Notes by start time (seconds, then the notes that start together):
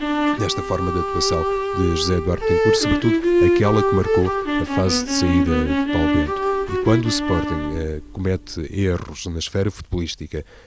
0.00 D4
0.37 G4
2.40 A4
2.81 D4
3.02 E4
3.22 F4
3.63 G4
4.04 A4
4.25 G4
4.45 D4
4.66 C#4
4.85 B3
5.07 C#4
5.46 B3
5.66 C#4
5.86 D4
6.27 G4
6.68 F#4
6.85 E4
7.03 D4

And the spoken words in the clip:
nesta forma de atuação de José Eduardo Tencourt, sobretudo aquela que marcou a fase de saída de Paulo Bento. E quando o Sporting eh, comete erros na esfera futebolística,